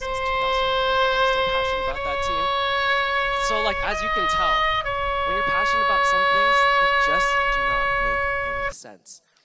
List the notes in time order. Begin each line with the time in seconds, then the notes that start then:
0.00 C5
1.94 C#5
3.89 D#5
4.84 C#5